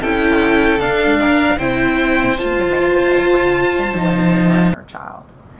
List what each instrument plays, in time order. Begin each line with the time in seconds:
0.00 cello C#4, viola E4, violin A4 G5
0.79 cello D4, viola D4, violin F5
1.21 violin A#4
1.57 cello C4, viola E4, violin C5 G5
2.37 cello F4, viola F4, violin A5
3.93 cello F3, viola D#4